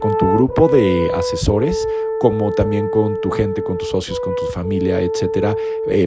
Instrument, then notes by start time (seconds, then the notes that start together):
horn
0.00 A4
0.48 B4
1.46 A4
4.08 B4
4.61 A4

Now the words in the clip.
con tu grupo de asesores como también con tu gente, con tus socios, con tu familia, etcétera, eh,